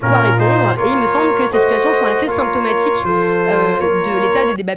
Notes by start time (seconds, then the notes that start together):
0.01 A#2 C#4 F4 A#4
0.37 D#4 C5
0.75 A#3 F4 A#4 C#5
1.51 A3 F#4 C5 D#5
2.25 A#3 F4 A#4 C#5
3.03 F3 A4 C5
3.80 A#3 A#4 C#5